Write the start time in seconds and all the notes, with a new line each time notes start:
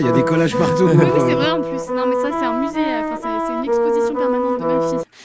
0.00 E3
0.50 B3
0.93 E3
1.86 B3
2.28 E4
2.73 D#4
3.22 E4
3.66 A#3
4.13 B3
4.58 E3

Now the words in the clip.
Il y a des collages partout. Oui, oui, c'est vrai en plus. Non, mais ça, c'est un musée, euh, enfin, c'est c'est une exposition permanente de ma fille.